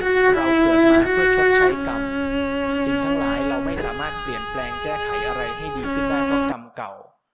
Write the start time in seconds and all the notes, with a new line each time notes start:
0.00 F#4
0.34 E4
1.03 F#4
1.70 C#4
3.80 G#4
5.84 C#4